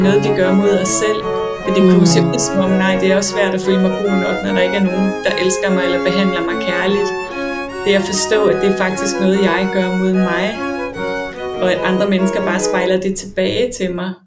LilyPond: <<
  \new Staff \with { instrumentName = "violin" } { \time 4/4 \tempo 4 = 148 gis'4 cis''2 dis''4~ | dis''4 cis''2.~ | cis''4 dis''4 f''4 fis''4 | gis''2 f''2 |
fis''4 a''4 gis''4 ais''4~ | ais''4 gis''2 fis''4~ | fis''4 gis''2 fis''4 | dis''2 cis''4 b'4 | }
  \new Staff \with { instrumentName = "saxophone" } { \time 4/4 e'8 fis'8 gis'4 cis''2 | c''4 gis'2 fis'8 gis'8 | ais'4 b'8 ais'8 gis'4 ais'4 | gis'4 c''4 cis''2~ |
cis''1 | dis''2 cis''8 b'8 ais'4~ | ais'4 dis''4 cis''8 b'8 ais'4 | fis'4 b'4 ais'4 gis'4 | }
  \new Staff \with { instrumentName = "horn" } { \time 4/4 cis'8 dis'8 e'8 dis'8 e'4 a'4 | gis'8 fis'8 e'4. dis'8 cis'4 | fis'2 f'8 dis'8 cis'4 | dis'4 gis'2. |
cis'4 fis'4 f'4 fis'4~ | fis'2 f'4 fis'4~ | fis'2 f'4 cis'4 | b8 dis'8 gis'8 fis'8 e'8 dis'4. | }
  \new Staff \with { instrumentName = "double bass" } { \time 4/4 cis4 cis'8 b8 a8 gis8 fis4 | gis4 cis4 cis'8 b8 ais8 gis8 | fis4 b4 cis'8 b8 ais4 | c'4 gis4 cis'2 |
a8 gis8 fis4 cis'4 fis'8 f'8 | dis'8 cis'8 b4 cis'4 fis4~ | fis4 b4 cis'4 fis4 | b8 ais8 gis4. g8 gis4 | }
>>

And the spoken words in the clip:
noget, vi gør mod os selv. For det kunne mm. se ud som om, nej, det er også svært at føle mig god nok, når der ikke er nogen, der elsker mig eller behandler mig kærligt. Det er at forstå, at det er faktisk noget, jeg gør mod mig, og at andre mennesker bare spejler det tilbage til mig.